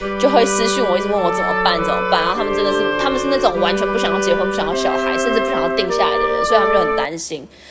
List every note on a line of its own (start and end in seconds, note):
0.00 1.18 G3
0.00 1.18 G4
0.00 1.16 B4
0.00 4.68 D5
1.16 2.34 F#3
1.16 1.75 A4
1.16 2.36 A4
1.77 2.36 B4
2.34 3.51 D3
2.34 2.94 G4
2.34 3.53 C5
2.95 3.51 F#4
3.51 4.70 G3
3.51 6.45 G4
3.51 4.70 B4
4.70 5.87 C4
4.70 5.88 C5
4.70 5.89 E5
5.87 6.45 A#3
5.87 7.05 D5
6.47 7.05 A3
6.47 7.05 A4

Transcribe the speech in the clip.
就会私讯我，一直问我怎么办怎么办。然后他们真的是他们是那种完全不想要结婚、不想要小孩，甚至不想要定下来的人，所以他们就很担心。